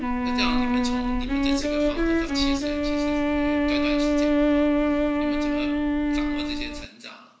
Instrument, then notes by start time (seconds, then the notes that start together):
viola
0.00 B3
1.28 C#4
1.62 D4
1.96 E4
2.28 C#4
2.60 D4